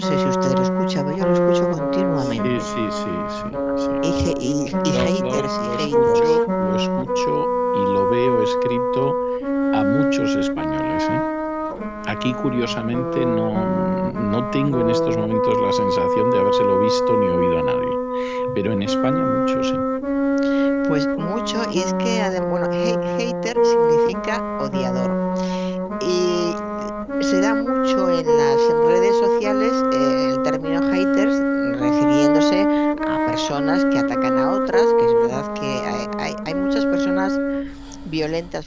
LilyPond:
\new Staff \with { instrumentName = "bassoon" } { \time 4/4 \tempo 4 = 51 fis4 f8 cis8 gis4 cis4 | fis8 gis8 ais8 fis8 b2 | cis'4 dis'4 gis4 e8 fis8 | gis8 e8 b2. |
c'4 cis'4 gis8 fis8 f4 | ais8 gis8 fis4 gis4 cis'8 c'8 | ais4 c'4 cis'4 d'4 | dis'8 cis'8 c'8 ais8 gis4 cis'4 | }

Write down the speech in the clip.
sé si usted lo escucha, pero yo lo escucho continuamente. Sí, sí, sí, sí. Y, haters lo, y Escucho, lo escucho y lo veo escrito a muchos españoles. ¿eh? Aquí, curiosamente, no, no tengo en estos momentos la sensación de habérselo visto ni oído a nadie. Pero en España mucho, sí. Pues mucho, y es que, bueno, hater significa odiador. Y se da mucho en las redes sociales eh, el término haters refiriéndose a personas que atacan a otras, que es verdad que hay, muchas personas violentas,